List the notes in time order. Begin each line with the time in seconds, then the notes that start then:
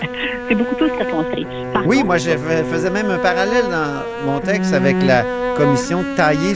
0.00 B3
1.44 B2
2.86 B3
3.74 A#3
4.42 F#3
5.14 B3
5.84 C#4